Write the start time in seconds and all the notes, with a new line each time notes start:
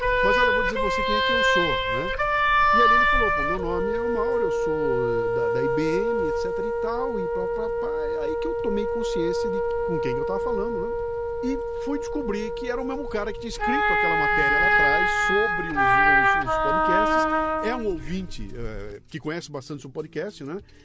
0.00 B4
0.75 C5
2.18 D5
3.57 A#4
13.59 G#4
15.75 G4
16.44 D#4